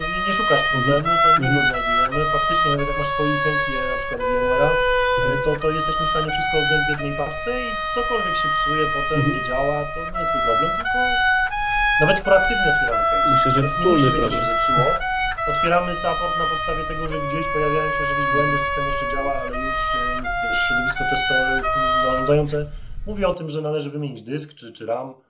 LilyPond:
\new Staff \with { instrumentName = "oboe" } { \time 4/4 \tempo 4 = 86 dis''4. e''8 fis''8 e''8 dis''4 | cis''2 b'2 | dis''4 fis''4 dis''2~ | dis''2~ dis''8 e''4 fis''8~ |
fis''8 gis''4 fis''4 e''4 dis''8~ | dis''8 e''4 fis''8 e''8 dis''4.~ | dis''8 cis''2.~ cis''8 | dis''4 f''4 fis''4 dis''4 | }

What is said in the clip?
Nie, nie, nie, szukasz problemu, to my mhm. go znajdujemy. Faktycznie, nawet jak masz swoje licencje, na przykład VMware'a, mhm. to, to jesteśmy w stanie wszystko wziąć w jednej parce i cokolwiek się psuje potem, mhm. nie działa, to nie twój problem, tylko nawet proaktywnie otwieramy case. Myślę, że wspólny nie problem. Zepsuło. Otwieramy support na podstawie tego, że gdzieś pojawiają się że jakieś błędy, system jeszcze działa, ale już e, wiesz, środowisko testo zarządzające mówi o tym, że należy wymienić dysk czy, czy RAM.